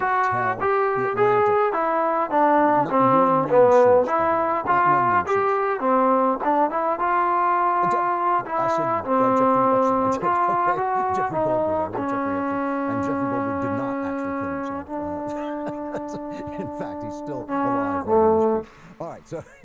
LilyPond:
\new Staff \with { instrumentName = "trombone" } { \time 4/4 \tempo 4 = 103 fis'4 g'4 gis'4 e'4 | d'4 c'4 b4 e'4 | f'4 g'4 c'4 d'8 e'8 | f'2~ f'8 e'4 c'8~ |
c'4. f'4 fis'4 dis'8~ | dis'8 cis'2.~ cis'8~ | cis'4. d'2~ d'8~ | d'2 cis'4 a4 | }